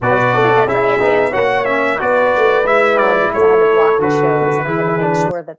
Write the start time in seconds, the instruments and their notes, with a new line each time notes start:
0.01 tuba B2, trombone F#4, horn B4, trumpet D5
0.34 horn A4
0.66 tuba C#4, trombone E4, horn G#4, trumpet E5
0.99 tuba B3, trombone D#4
1.30 tuba A#3, trombone F#4, horn C#5, trumpet F#5
1.65 trombone C#4, trumpet E5
1.98 tuba B3, trombone F#4, horn B4, trumpet D5
2.36 tuba A3
2.64 tuba G#3, trombone E4, trumpet E5
2.97 trumpet D5
3.33 tuba A3, horn A4, trumpet C#5
3.98 tuba D3, trombone F#4, trumpet B4
4.65 tuba E3, trombone E4, horn G#4
5.01 trombone D4